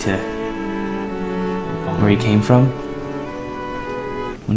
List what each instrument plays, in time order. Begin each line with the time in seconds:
0.00 cello A3, viola C#4, violin E4 A4
0.54 cello G3
1.09 cello F#3, violin F#4
1.62 cello E3
2.16 cello D3, viola D4
2.73 cello C#3
3.25 cello B2, violin B4
3.83 violin G#4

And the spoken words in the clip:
to where he came from? When